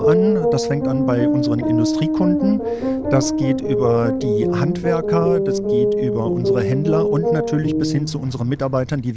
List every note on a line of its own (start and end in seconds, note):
0.00 0.40 A3
0.40 0.80 A#3
0.80 1.17 C4
1.17 1.58 D4
1.61 2.19 D#4
2.19 2.38 D4
2.38 2.59 C4
2.59 2.79 A#3
2.81 3.01 C4
3.03 3.21 D4
3.21 3.41 D#4
3.41 3.61 C4
3.62 3.82 G#3
3.83 4.02 A#3
4.02 4.20 C4
4.20 4.40 G#3
4.40 4.81 F3
4.83 5.01 A#3
5.01 5.21 G#3
5.22 5.62 G3
5.62 6.23 G#3
6.24 6.42 F3
6.42 6.83 G3
6.83 7.22 G#3
7.22 7.62 A#3
7.64 8.04 D#3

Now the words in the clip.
an. Das fängt an bei unseren Industriekunden. Das geht über die Handwerker, das geht über unsere Händler und natürlich bis hin zu unseren Mitarbeitern, die